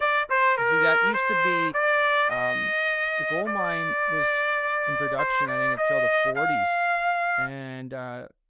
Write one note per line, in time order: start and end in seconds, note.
0.00 0.29 D5
0.29 0.57 C5
0.57 1.13 A#4
1.13 1.71 C5
1.73 2.30 D5
2.30 3.45 D#5
3.46 5.18 D5
5.18 5.47 C5
5.47 5.76 D5
5.77 6.35 D#5
6.35 7.51 F5